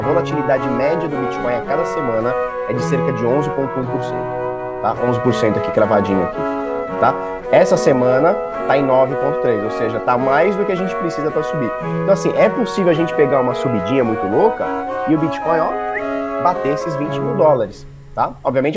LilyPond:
<<
  \new Staff \with { instrumentName = "flute" } { \time 4/4 \tempo 4 = 109 cis''2 fis''4 e''4 | dis''8 cis''2~ cis''8 b'4~ | b'4 dis''4 e''8 cis''8 dis''8 e''8~ | e''4. dis''4 e''4.~ |
e''8 dis''4. e''16 fis''16 e''4.~ | e''8 dis''4 cis''2 dis''8~ | dis''8 e''4 fis''2 gis''8~ | gis''8 fis''8 e''4 dis''8 cis''4. | }
  \new Staff \with { instrumentName = "saxophone" } { \time 4/4 gis'8 a'8 gis'4 fis'8 gis'8 ais'4 | b'2 ais'4 fis'4~ | fis'4 b'4. a'4 gis'8~ | gis'8 ais'4 fis'4 gis'4 fis'8~ |
fis'2~ fis'8 b'4 cis''8~ | cis''8 b'2 ais'4 b'8~ | b'4. cis''8 b'8 ais'8 c''8 cis''8 | dis''4. cis''8 c''4 gis'4 | }
  \new Staff \with { instrumentName = "trombone" } { \time 4/4 e'8 fis'8 e'8 dis'8 cis'4 fis'4~ | fis'4 gis'4 fis'8 e'8 dis'4~ | dis'4 fis'4 gis'8 fis'4 e'8 | b8 cis'4 b2 cis'8~ |
cis'8 b4 cis'4 gis'4 fis'8~ | fis'4. gis'4 fis'4.~ | fis'8 gis'4 fis'8 dis'8 e'8 fis'8 e'8 | dis'8 gis'4. fis'8 e'4. | }
  \new Staff \with { instrumentName = "double bass" } { \time 4/4 cis4 cis'8 b8 ais8 gis8 fis4 | b4 e4 fis4 b,4~ | b,4 b8 a8 gis8 a8 b8 cis'8~ | cis'8 fis4 b8 a8 gis4 ais8~ |
ais8 b4 ais4 gis4 ais8~ | ais8 b4 e4 fis4 b8~ | b8 ais8 gis8 ais8 b8 cis'8 dis'8 cis'8 | c'4 cis'4 gis4 cis4 | }
>>